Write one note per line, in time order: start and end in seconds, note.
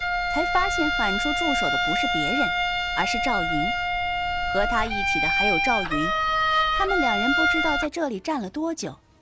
0.00 4.89 F5
4.89 5.87 G5
5.90 6.88 D#5
6.88 7.86 F5